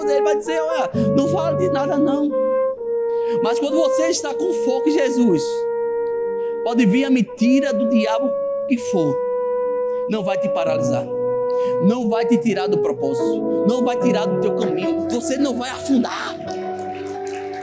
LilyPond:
\new Staff \with { instrumentName = "horn" } { \time 4/4 \tempo 4 = 130 gis'4 ais'8 c''8 cis''2~ | cis''4 c''4 ais'2 | c''4 ais'2.~ | ais'2.~ ais'8. b'16 |
cis''2. b'4~ | b'2 cis''2 | b'2 ais'4 gis'4 | ais'4 b'2. | }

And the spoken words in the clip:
ele vai dizer: olha, não fala de nada não. Mas quando você está com foco em Jesus, pode vir a mentira do diabo que for, não vai te paralisar não vai te tirar do propósito, não vai tirar do teu caminho, você não vai afundar.